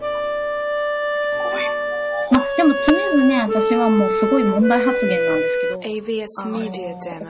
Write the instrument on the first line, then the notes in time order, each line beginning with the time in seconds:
clarinet
0.00 D5
2.30 C#5
3.46 A4
4.60 B4